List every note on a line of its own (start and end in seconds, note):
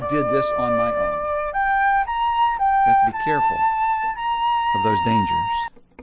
0.00 1.53 D5
1.53 2.04 G5
2.06 2.58 A#5
2.58 3.10 G5
3.12 4.15 A5
4.15 5.68 A#5